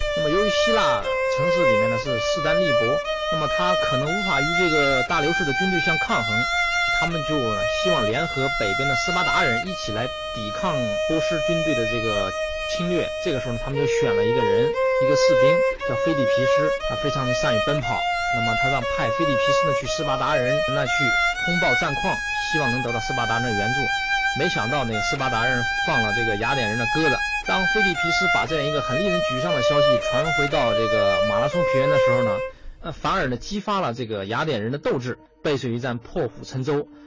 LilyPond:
\new Staff \with { instrumentName = "violin" } { \time 4/4 \tempo 4 = 59 d''4 c''4 d''4 dis''4 | f''4 g''4 f''4 dis''4 | f''4. dis''2~ dis''8~ | dis''4. ais'4 c''4 cis''8~ |
cis''8 dis''4 f''4 cis''4 dis''8~ | dis''8 f''8 fis''8 gis''4 g''4.~ | g''8 f''16 g''4~ g''16 gis''4 g''8 f''8 | dis''4 d''8 dis''16 f''16 d''4 c''4 | }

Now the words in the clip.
那么由于希腊城市里面呢是势单力薄，那么他可能无法与这个大流士的军队相抗衡，他们就希望联合北边的斯巴达人一起来抵抗波斯军队的这个侵略。这个时候呢，他们就选了一个人，一个士兵叫菲利皮斯，啊，非常的善于奔跑。那么他让派菲利皮斯呢去斯巴达人那去通报战况，希望能得到斯巴达人的援助。没想到那个斯巴达人放了这个雅典人的鸽子。当菲利皮斯把这样一个很令人沮丧的消息传回到这个马拉松平原的时候呢，呃，反而呢激发了这个雅典人的斗志，背水一战，破釜沉舟。